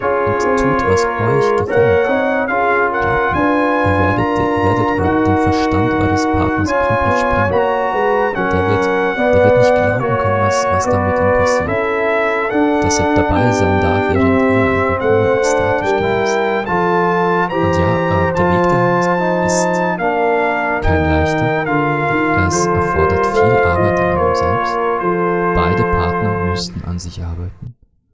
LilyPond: <<
  \new Staff \with { instrumentName = "trumpet" } { \time 4/4 \tempo 4 = 72 cis''2 fis''4 f''8 fis''8 | gis''4 ais''4 fis''2 | gis''4 ais''4 fis''2 | cis''4 d''4 e''4 fis''4 |
g''4 e''4 fis''4 g''4 | a''4 ais''4 a''2 | f''4 g''4 f''4 c''4 | f''8 dis''8 cis''4 c''2 | }
  \new Staff \with { instrumentName = "horn" } { \time 4/4 gis'4 ais'4 cis''4 gis'8 ais'8 | b'4 ais'2. | cis''4. b'8 ais'4 d''4 | cis''4 b'4 a'2 |
g'2 c''4 ais'4 | a'4 c''2. | ais'2. a'8 ais'8 | c''4. ais'8 a'2 | }
  \new Staff \with { instrumentName = "trombone" } { \time 4/4 f'2 ais'8 dis'8 f'4~ | f'2 fis'2 | f'4 fis'4 cis'4 b4 | fis'2 e'4 d'4~ |
d'4 c'4. d'8. e'8. | f'4 g'4 f'4 dis'4 | d'4 dis'4 f'2~ | f'1 | }
  \new Staff \with { instrumentName = "tuba" } { \time 4/4 cis'8 c'8 ais8 gis8 ais8 c'8 cis'4 | d'2 dis'2 | cis'8 b8 ais8 gis8 fis4 b4 | ais4 b4 cis'4 d'4 |
b4 c'4 a4 g4 | f4 e4 f2 | ais4 dis4 d8 dis8 f8 g8 | a8 f8 ais4 f2 | }
>>